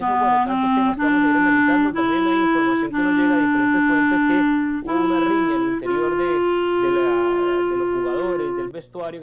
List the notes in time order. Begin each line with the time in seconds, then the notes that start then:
0.00 B3
0.46 C4
0.97 D4
1.92 E4
2.90 D4
4.84 E4
5.82 F4